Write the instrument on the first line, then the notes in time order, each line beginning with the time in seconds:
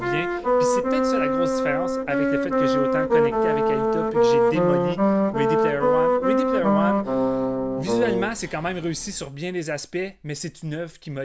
bassoon
0.00 F4
0.43 B3
0.82 C4
2.07 C#4
2.49 C4
3.09 A#3
3.30 A3
4.13 A#3
4.53 F3
4.96 G3
5.32 A3
5.79 B3
6.21 C4
6.62 G3
7.04 C3
7.85 A#2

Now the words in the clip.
bien. Puis c'est peut-être ça la grosse différence avec le fait que j'ai autant connecté avec Alita puis que j'ai démoli Ready Player One. Ready Player One. Visuellement, c'est quand même réussi sur bien des aspects, mais c'est une œuvre qui m'a